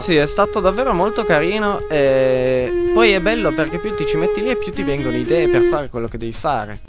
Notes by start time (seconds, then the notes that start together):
0.00 G#4
2.65 F4
3.14 D#4
3.67 G#4
4.75 C#4
4.98 D#4
5.25 F4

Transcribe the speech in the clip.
Sì, è stato davvero molto carino. E poi è bello perché più ti ci metti lì e più ti vengono idee per fare quello che devi fare.